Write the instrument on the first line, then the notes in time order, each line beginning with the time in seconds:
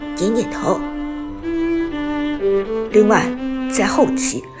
viola
0.00 D4
1.43 E4
1.91 D4
2.40 G3
2.65 A3
2.91 B3
3.37 C4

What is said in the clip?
点点头。另外，在后期，